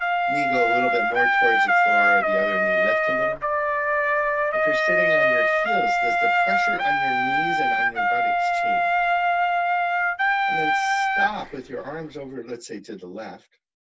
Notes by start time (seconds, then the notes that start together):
0.00 F5
1.14 G5
1.67 F5
2.22 D#5
3.41 D5
4.52 D#5
5.65 F5
6.79 G5
7.95 F5
10.18 G5